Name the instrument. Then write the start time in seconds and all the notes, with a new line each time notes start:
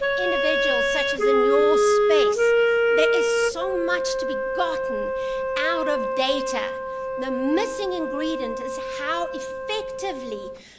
clarinet
0.00 C#5
1.18 G#4
2.35 A#4
3.51 C5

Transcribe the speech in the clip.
individuals such as in your space. There is so much to be gotten out of data. The missing ingredient is how effectively